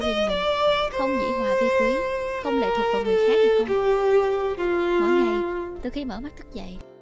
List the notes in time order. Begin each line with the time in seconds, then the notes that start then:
0.00 D#5
0.29 D5
0.91 C5
2.43 A#4
3.05 A4
3.67 G4
4.57 F4